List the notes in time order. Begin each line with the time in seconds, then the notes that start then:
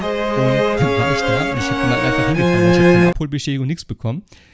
0.00 G#3 G#4 C5 D#5
0.76 C#4 C#5 F5
1.20 C5
1.39 C#5
1.56 A#3 C#4 F#5
1.97 D#4
2.33 F3 F4 C5 G#5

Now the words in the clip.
Und dann war ich da und ich bin halt einfach hingefahren, weil ich habe keine Abholbestätigung, nichts bekommen.